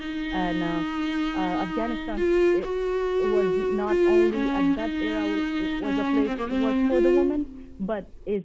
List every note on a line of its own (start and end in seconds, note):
0.00 2.16 D#4
2.17 2.60 F4
2.64 3.88 F#4
3.88 4.31 F4
4.33 4.76 C#4
4.78 5.83 D#4
5.83 6.26 C#4
6.26 6.37 C4
6.37 6.48 A#3
6.48 6.91 C4
6.91 7.34 F4